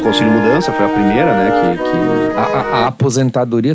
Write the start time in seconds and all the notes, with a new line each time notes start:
0.00 D4 F4 A#4 G#5
0.60 D#4 G5
0.90 F#5
1.15 A#3 D4 F5
1.45 G#4
1.74 B3 D#4 F#4 D#5
2.04 A#3
2.30 G#3 G#4 B4
2.60 F#4 A#4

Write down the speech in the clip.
com o auxílio mudança, foi a primeira, né? Que, que... A, a- a aposentadoria